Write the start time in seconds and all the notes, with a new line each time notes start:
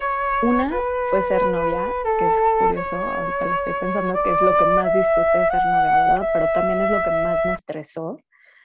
0.00 C#5
0.70 B4
2.04 A4
2.75 C#5
4.13 D5
4.83 E5
5.50 F#5
6.19 E5